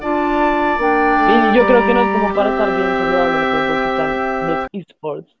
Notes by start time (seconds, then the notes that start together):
0.00 D4 F4 D5 A5
0.77 A#3 D4 G5
1.16 A3
1.56 G3 G4 A#5
2.33 C4 E5 G5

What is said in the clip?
Y yo creo que no es como para estar bien saludablemente, porque están los esports,